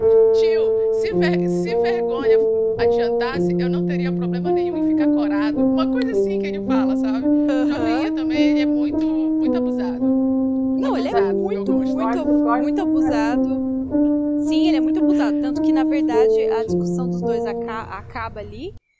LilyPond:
\new Staff \with { instrumentName = "tuba" } { \time 4/4 \tempo 4 = 108 a2 f4 ais4 | a4 ais4 f2 | f'8 dis'8 d'4 c'4 g4 | c'4 d'4 dis'4 d'4 |
dis'4 b4 c'2 | g4 c'4 d'4 dis'8 d'8 | c'4 d'4 dis'4 d'4 | dis'4 a4 f4 ais4 | }